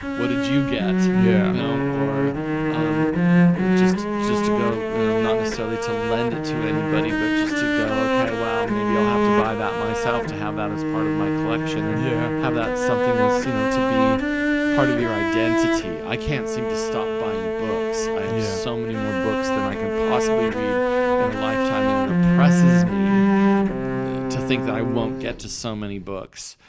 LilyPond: \new Staff \with { instrumentName = "cello" } { \time 4/4 \tempo 4 = 76 cis'4 fis4 cis4 dis4 | f8 fis8 gis4 a4 ais4 | dis4 dis'8 d'8 c'8 ais8 gis4 | ais4 dis2. |
b4 c'4 d'4 e'4 | a1 | c'4 a4 b4 c'4 | f4 g4 c2 | }